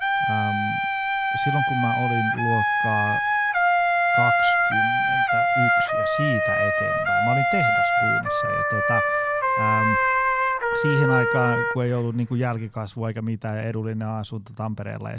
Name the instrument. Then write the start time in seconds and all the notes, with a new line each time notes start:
trumpet
0.00 G5
2.36 G#5
3.53 F5
4.71 G5
5.28 F5
5.87 D#5
7.05 F5
8.24 D5
9.41 C5
10.61 A#4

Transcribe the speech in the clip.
ähm, silloin kun mä olin luokkaa 21 ja siitä eteenpäin. Mä olin tehdasduunissa ja tota, ähm, siihen aikaan, kun ei ollut niin kuin jälkikasvua eikä mitään ja edullinen asunto Tampereella ja